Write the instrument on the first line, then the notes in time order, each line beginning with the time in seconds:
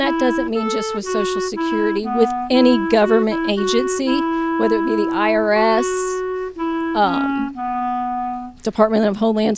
clarinet
0.00 E4
0.51 A4
1.02 F#4
1.52 E4
2.01 B3
2.50 E4
3.00 F#4
3.27 E4
3.53 F#4
4.02 E4
5.51 F#4
6.55 E4
7.01 C#4
7.54 B3